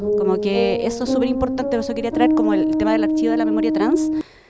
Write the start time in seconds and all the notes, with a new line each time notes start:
0.00 G#3
0.53 A#3
1.07 C4
1.59 C#4
2.11 D#4